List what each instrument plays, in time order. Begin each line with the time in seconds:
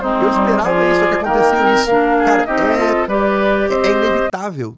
0.00 bassoon G#3, clarinet C4, oboe D#4, flute C5
0.34 bassoon G3
0.62 bassoon F3, clarinet F4, oboe G#4, flute D5
1.24 bassoon D#3, clarinet A#3, oboe A#4, flute G5
1.56 clarinet C4
1.85 bassoon A#3, clarinet D4, flute F5
2.18 oboe G#4
2.45 bassoon C4, clarinet D#4, oboe G4, flute D#5
2.77 clarinet F4, oboe A4
3.07 bassoon G3, clarinet G4, oboe B4, flute D5
3.68 bassoon C4, oboe C5, flute D#5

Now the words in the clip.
Eu esperava isso, só que aconteceu isso. Cara, é é, é inevitável.